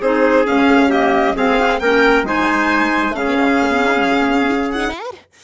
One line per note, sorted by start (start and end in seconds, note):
0.00 0.45 C4
0.00 0.45 D#4
0.00 0.89 G#4
0.00 0.46 C5
0.45 0.89 C#4
0.45 1.35 C#4
0.45 0.90 F5
0.89 1.34 A#3
0.89 1.34 G4
0.89 1.35 D#5
1.35 1.80 C4
1.35 1.80 G#4
1.35 1.79 F5
1.79 2.23 A#3
1.79 2.25 C#4
1.79 2.26 A#4
1.79 2.24 G5
2.23 3.12 G#3
2.23 3.13 D#4
2.23 3.16 C5
2.23 3.15 G#5
3.13 4.92 C#3
3.13 4.92 C#4
3.13 4.94 G#4
3.13 4.71 F5
4.71 4.93 F#5